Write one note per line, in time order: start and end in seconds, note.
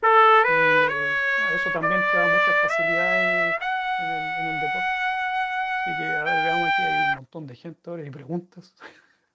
0.02 0.44 A4
0.44 0.88 B4
0.88 1.77 C#5
1.82 2.69 D5
2.69 3.58 E5
3.60 6.25 F#5
6.25 7.15 G5